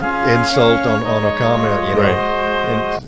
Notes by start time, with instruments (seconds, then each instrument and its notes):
0.00 cello C#4, trombone F4, oboe G#4, clarinet F5
0.50 trombone C#4, oboe C#5
1.00 cello G#3, trombone D#4, clarinet D#5
1.52 trombone F4
1.97 trombone F#4, oboe C5